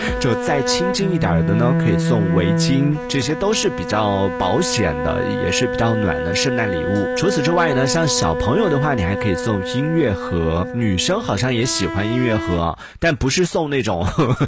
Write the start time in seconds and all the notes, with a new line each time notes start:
0.00 B3
0.99 E3
2.93 B3
11.62 E4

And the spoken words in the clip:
就再亲近一点的呢，可以送围巾，这些都是比较保险的，也是比较暖的圣诞礼物。除此之外呢，像小朋友的话，你还可以送音乐盒。女生好像也喜欢音乐盒，但不是送那种